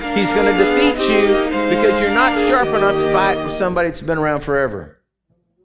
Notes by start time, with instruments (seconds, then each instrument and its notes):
0.00 cello A#3, viola D4, violin A#4 F5
0.55 cello B3, violin G#4
0.93 cello C4, viola D#4, violin G4 D#5
1.23 cello A#3
1.49 cello G#3, violin C5 F5
2.05 cello A#3, viola D4, violin A#4
2.35 violin G#4
2.58 cello D#3, viola A#3, violin G4 D#5